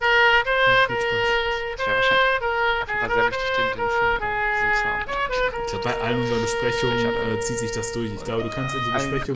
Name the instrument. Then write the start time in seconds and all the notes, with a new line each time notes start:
oboe
0.00 A#4
0.45 C5
0.88 A#4
1.78 C5
2.40 A#4
2.87 G#4
3.08 A#4
3.31 C5
3.77 A#4
4.20 G#4
5.07 C#5
5.29 B4
5.51 A#4
8.37 D#5